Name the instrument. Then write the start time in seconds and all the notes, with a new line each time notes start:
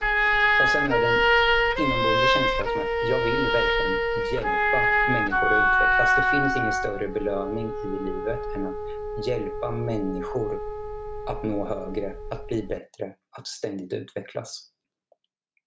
oboe
0.01 G#4
0.89 A#4
1.75 C5
2.65 A#4
4.42 G#4
5.30 F#4
7.04 G#4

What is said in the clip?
Och sen är det en inomboende känsla som att jag vill verkligen hjälpa människor att utvecklas. Det finns ingen större belöning i livet än att hjälpa människor att nå högre, att bli bättre, att ständigt utvecklas.